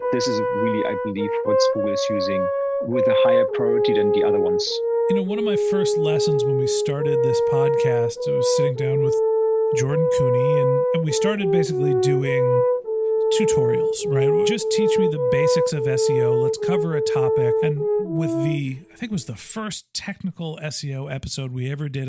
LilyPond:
\new Staff \with { instrumentName = "horn" } { \time 4/4 \tempo 4 = 103 b'2 ais'8 c''8 cis''4~ | cis''4 c''4 gis'2 | ais'4 gis'2. | ais'2 b'4 a'4~ |
a'4 b'2 a'8 g'8 | fis'4 b'4 a'2 | gis'4 a'4 b'4 a'4~ | a'8 gis'8 a'4. gis'8 e'4 | }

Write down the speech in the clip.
This is really, I believe, what Google is using with a higher priority than the other ones. You know, one of my first lessons when we started this podcast, it was sitting down with Jordan Koene, and, and we started basically doing tutorials, right? Just teach me the basics of SEO. Let's cover a topic. And with the, I think it was the first technical SEO episode we ever did,